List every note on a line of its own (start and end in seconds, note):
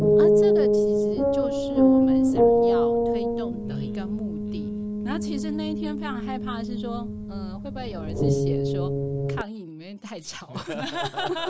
0.00 1.17 G#3
1.17 1.74 C#4
1.74 2.33 C4
2.35 3.50 A#3
3.50 8.20 G#3
8.20 9.38 C#3